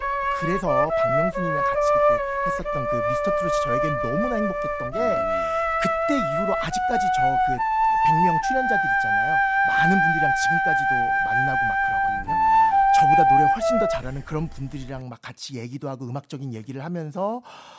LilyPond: \new Staff \with { instrumentName = "flute" } { \time 4/4 \tempo 4 = 137 cis''4. d''8 e''4 cis''4 | d''4 cis''4 d''2~ | d''2.~ d''16 e''8.~ | e''2.~ e''16 fis''8.~ |
fis''4~ fis''16 a''2 g''8.~ | g''1~ | g''1 | a''4 g''2 e''4 | }